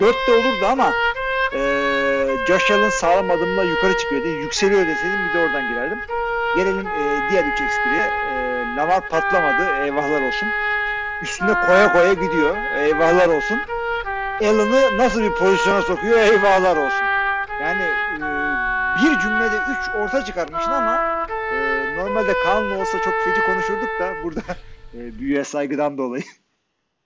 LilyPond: \new Staff \with { instrumentName = "oboe" } { \time 4/4 \tempo 4 = 79 c''4 ais'8 c''8 cis''4 c''4 | ais'2 gis'2 | ais'4 gis'2. | g'4 gis'2 f'4 |
ais'8 gis'8 g'8 gis'8 ais'8 g'8 c''4 | ais'4 gis'4 g'4 gis'4 | fis'2. e'4 | a'4 b'4 a'2 | }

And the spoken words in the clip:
4 de olurdu ama e, Josh Allen sağlam adımla yukarı çıkıyor diye yükseliyor deseydim bir de oradan girerdim. Gelelim e, diğer 3 espriye. E, Lamar patlamadı. Eyvahlar olsun. Üstüne koya koya gidiyor. Eyvahlar olsun. Allen'ı nasıl bir pozisyona sokuyor? Eyvahlar olsun. Yani e, bir cümlede 3 orta çıkarmışsın ama e, normalde Kaan'la olsa çok feci konuşurduk da burada e, büyüye saygıdan dolayı